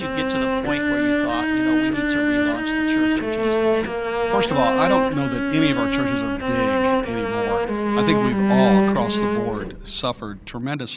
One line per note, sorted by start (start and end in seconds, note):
0.00 0.64 C4
0.66 1.29 D4
1.29 1.92 D#4
1.93 2.55 D4
2.55 3.19 D#4
3.20 3.84 A3
3.85 4.49 A#3
4.49 5.12 C4
5.12 6.39 C#4
6.40 7.04 C4
7.04 7.67 A#3
7.67 8.31 G#3
8.31 8.95 G3
8.96 9.59 G#3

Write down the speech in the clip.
you get to the point where you thought, you know, we need to relaunch the church and change the name? First of all, I don't know that any of our churches are big anymore. I think we've all, across the board, suffered tremendous